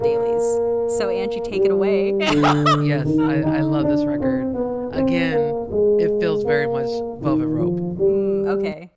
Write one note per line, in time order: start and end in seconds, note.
0.00 1.52 A#3
1.53 2.27 G3
2.27 3.03 D3
3.04 3.42 D#3
3.42 3.80 D#4
3.82 4.20 D4
4.20 4.54 C4
4.54 4.92 B3
4.95 5.31 C4
5.31 5.69 A#3
5.71 6.45 G#3
6.45 7.20 A#3
7.22 7.57 D#3
7.57 7.95 F3
7.97 8.72 G3